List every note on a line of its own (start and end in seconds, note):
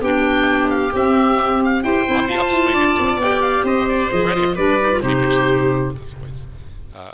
0.00 0.91 B3
0.00 0.91 D4
0.00 1.83 G4
0.00 0.69 G5
0.69 0.92 F5
0.91 1.82 C4
0.91 1.84 C4
0.91 1.63 E5
1.63 1.83 F5
1.83 2.06 E4
1.83 2.06 G4
1.83 2.73 C5
1.83 2.28 G5
2.06 2.28 C4
2.06 2.28 E4
2.28 2.51 F4
2.28 3.21 F4
2.28 3.20 A5
2.51 2.73 E4
2.73 2.96 D4
2.73 3.64 D5
2.99 3.16 C4
3.16 3.62 B3
3.16 4.11 G4
3.16 3.41 G5
3.41 3.64 F5
3.63 4.09 C4
3.63 4.55 C5
3.63 3.88 D#5
3.88 4.11 D5
4.11 4.57 F3
4.11 4.32 G#4
4.11 4.56 D#5
4.32 4.54 F4
4.55 5.02 G3
4.55 4.79 D4
4.55 5.00 B4
4.55 5.01 D5
4.80 4.91 D#4
4.92 5.02 F4
5.01 5.93 C3
5.01 5.93 D#4
5.01 5.93 G4
5.01 5.92 C5